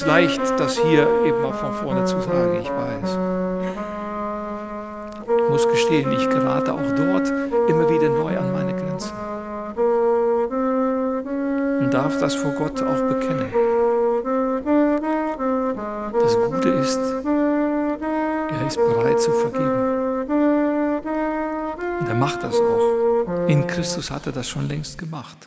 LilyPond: \new Staff \with { instrumentName = "bassoon" } { \time 4/4 \tempo 4 = 80 cis'8 c'8 ais4 gis8 fis8 f8 cis8 | fis4 gis2 ais4 | c'4 cis'4 ais4 fis4 | gis4 ais4 c'4 cis'4~ |
cis'4 c'4 ais4 c'8 d'8 | dis'8 c'8 gis8 ais8 c'4 d'4 | dis'4 ais4 c'4 d'4 | dis'4 f'4 ais4 f4 | }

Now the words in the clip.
leicht, das hier eben mal von vorne zu sagen, ich weiß. Ich muss gestehen, ich gerate auch dort immer wieder neu an meine Grenzen und darf das vor Gott auch bekennen. Das Gute ist, er ist bereit zu vergeben. Und er macht das auch. In Christus hat er das schon längst gemacht.